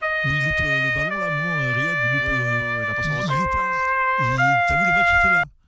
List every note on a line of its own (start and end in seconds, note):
0.01 1.10 D#5
1.10 3.28 D5
3.29 4.37 C5
4.37 5.43 F5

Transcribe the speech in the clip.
où il loupe le, ballon, là, à un moment, euh, Riyad, il loupe, le, il, loupe là. T'as vu le match, il était là.